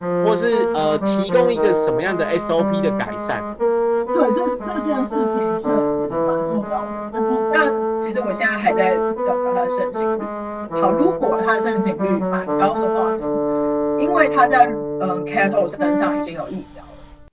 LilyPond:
\new Staff \with { instrumentName = "bassoon" } { \time 4/4 \tempo 4 = 118 f4 ais8 gis8 g8 f8 dis4 | gis4 g4 gis4 ais4 | b4 gis4 a4 d4 | e4 gis4 a2 |
gis4 a4 b4. a8 | gis4 e4 a4. g8 | fis8 d8 a4 d2~ | d2. d'4 | }